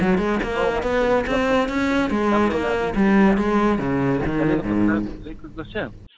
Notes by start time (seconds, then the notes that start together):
0.00 F#3
0.17 G#3
0.42 A#3
0.82 B3
1.26 C4
1.68 C#4
2.10 G#3
2.51 A#3
2.95 G3
3.37 G#3
3.78 C#3
4.25 D#3
4.63 G#2